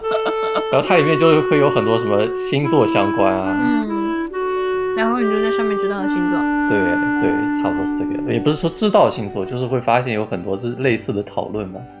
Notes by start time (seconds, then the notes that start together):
0.00 A4
0.83 F#4
2.61 E4
3.41 D4
3.85 E4
4.30 F#4
5.16 G4
5.97 D4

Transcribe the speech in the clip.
然后它里面就会有很多什么星座相关啊，嗯，然后你就在上面知道了星座。对对，差不多是这个，也不是说知道星座，就是会发现有很多就是类似的讨论嘛。